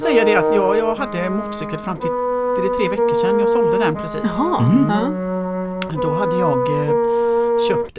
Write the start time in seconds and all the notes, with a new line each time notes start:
0.00 D#3
0.96 G#3
1.99 B3
2.95 A#3
3.93 G#3
4.92 F#3
5.94 B3
6.85 A#3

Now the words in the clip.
säga det att jag, jag hade motorcykel fram till det är tre veckor sedan. Jag sålde den precis. Jaha. Mm. Ja. Då hade jag eh, köpt